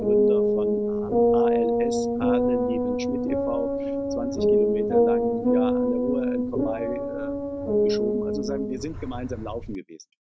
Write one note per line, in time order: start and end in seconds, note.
0.00 1.09 G#3
1.11 2.20 A#3
2.20 3.27 B3
3.27 4.36 C#4
4.37 4.89 G#3
4.89 5.42 A#3
5.42 6.52 B3
6.57 7.66 C#4
7.66 8.75 G#3